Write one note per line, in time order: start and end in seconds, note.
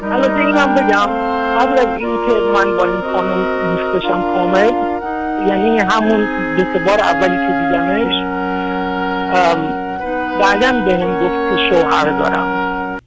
0.00 1.00 G3
0.00 0.51 D#4
0.00 1.00 A#4
0.00 0.51 D#5
0.51 1.00 D4
0.51 0.99 G5
0.99 2.01 A3
0.99 2.00 C4
0.99 1.99 C5
0.99 1.99 F5
1.99 2.99 A#3
1.99 3.01 F4
1.99 5.99 A#4
1.99 3.01 D5
2.99 3.99 C4
2.99 4.01 D#5
3.05 4.01 F#4
4.01 5.01 D4
4.01 5.01 F4
4.01 4.99 F5
4.99 6.01 D#4
4.99 7.00 D#4
4.99 5.99 F#5
5.99 7.01 C4
5.99 7.98 G#4
5.99 6.99 G#5
7.00 10.00 C#4
7.00 8.02 C#4
7.00 7.98 F5
7.98 10.02 F#3
7.98 9.98 A#4
7.98 12.98 F#5
9.99 11.00 B3
9.99 11.01 D#4
9.99 10.99 B4
10.99 12.00 A#3
10.99 12.99 C#4
10.99 11.99 C#5
12.00 12.99 F#3
12.00 12.99 A#4